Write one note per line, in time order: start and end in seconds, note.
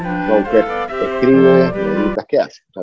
0.00 0.21 F3
0.00 0.46 D4
0.00 0.43 B4
0.00 0.45 G5
0.25 0.45 G3
0.43 0.66 A3
0.43 0.89 A4
0.43 0.64 C5
0.43 0.88 F5
0.66 0.87 B3
0.66 0.87 D5
0.87 1.32 C4
0.87 1.31 G4
0.87 1.09 E5
0.87 1.31 E5
1.10 1.73 C5
1.32 1.72 F3
1.32 1.73 A4
1.32 2.16 D5
1.72 2.15 G3
1.72 1.93 G4
1.72 2.16 B4
1.93 2.14 F4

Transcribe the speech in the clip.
¿O qué escribes, meditas, qué haces?